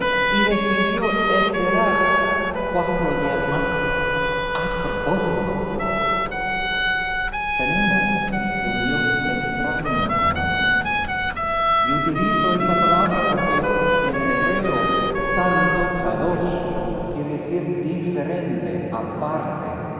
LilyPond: \new Staff \with { instrumentName = "oboe" } { \time 4/4 \tempo 4 = 119 b'4 cis''4 dis''4 cis''4~ | cis''4 b'2.~ | b'2.~ b'8 e''8~ | e''8 fis''2 gis''4.~ |
gis''8 fis''2. dis''8 | e''8 fis''4 gis''8 fis''8 e''4. | dis''4 e''4 dis''8 cis''8 b'4 | cis''4 dis''4 cis''2 | }